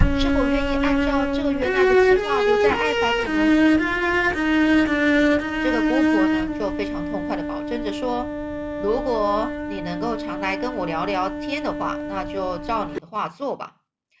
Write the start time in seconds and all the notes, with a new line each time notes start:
0.00 C#4
1.64 F#4
2.16 G#4
2.72 A#4
3.25 D#4
3.78 F4
4.33 D#4
4.86 D4
5.40 D#4
6.47 D4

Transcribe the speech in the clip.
是否愿意按照这个原来的计划留在艾凡里呢？这个姑婆呢，就非常痛快的保证着说：“如果你能够常来跟我聊聊天的话，那就照你的话做吧。”